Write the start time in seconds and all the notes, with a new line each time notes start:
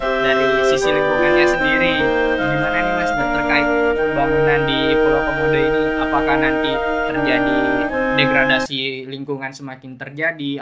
0.00 C4 G4 C5 E5
0.79 B3 D5 G5
1.17 F4
1.56 C4 D#4 C5
1.98 A#3
2.37 G#3 F5
3.16 A#3 D4 A#4
3.94 D#3 D#4 G5
6.30 D#4
6.72 F5
7.13 D4 G5
7.89 C4 C5 G#5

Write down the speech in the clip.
dari sisi lingkungannya sendiri. Bagaimana nih Mas terkait pembangunan di Pulau Komodo ini? Apakah nanti terjadi degradasi lingkungan semakin terjadi?